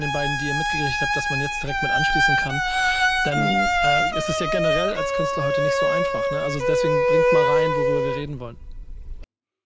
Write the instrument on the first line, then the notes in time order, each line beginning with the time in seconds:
violin
0.00 G#5
1.67 G5
2.49 F#5
3.31 F5
4.12 D#5
4.95 C#5
6.59 B4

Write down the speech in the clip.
den beiden, die ihr mitgekriegt habt, dass man jetzt direkt mit anschließen kann. Denn mhm. äh, es ist ja generell als Künstler heute nicht so einfach. Ne? Also deswegen bringt mal rein, worüber wir reden wollen.